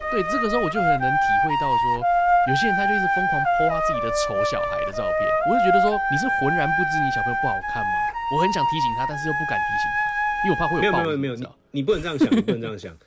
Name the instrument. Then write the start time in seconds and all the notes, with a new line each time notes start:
flute
0.00 D#5
0.74 F5
0.99 G5
1.48 A#5
2.00 F5
2.46 G5
3.44 F5
3.69 D#5
3.93 D5
4.92 D#5
5.41 F5
5.90 G5
7.61 G#5
8.13 A#5
9.10 G#5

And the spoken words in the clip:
对，这个时候我就很能体会到说，有些人他就一直疯狂 po 他自己的丑小孩的照片，我就觉得说，你是浑然不知你小朋友不好看吗？我很想提醒他，但是又不敢提醒他，因为我怕会有。没有没有没有，你你不能这样想，你不能这样想。